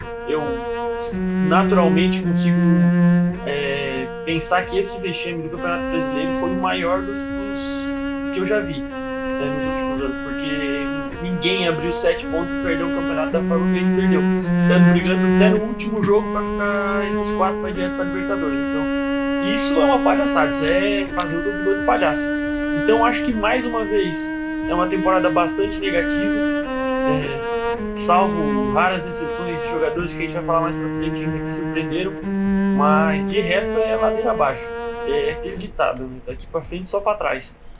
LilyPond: \new Staff \with { instrumentName = "cello" } { \time 4/4 \tempo 4 = 54 ais4 fis4 f4 ais4~ | ais4 c'4 cis'2 | c'4 cis'4 ais4 cis'4 | fis4 f8 fis8 gis2 |
cis'2. d'4~ | d'4 dis'2~ dis'16 d'8. | c'8 ais8 gis4 ais4 dis4~ | dis4 g4 a4 ais4 | }